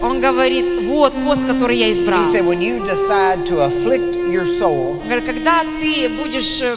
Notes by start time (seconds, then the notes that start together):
0.00 F4
1.12 C4
1.67 F4
2.78 G4
3.35 F4
4.99 D#4